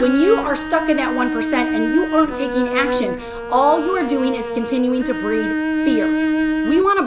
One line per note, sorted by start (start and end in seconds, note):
0.00 0.45 C#4
0.46 2.28 D#4
2.29 3.18 B3
3.18 5.00 A#3
5.00 6.81 D#4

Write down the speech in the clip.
when you are stuck in that 1% and you aren't taking action, all you are doing is continuing to breed fear. We want